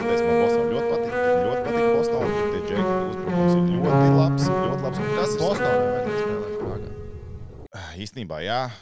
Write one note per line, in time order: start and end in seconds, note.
0.00 1.10 A#3
1.10 1.66 B3
1.66 2.22 A#3
2.24 2.77 G#3
2.77 3.30 F#3
3.30 3.86 F3
3.87 4.42 C#3
4.42 4.98 F#3
4.99 5.55 G#3
5.57 6.06 B3
6.06 6.61 G#3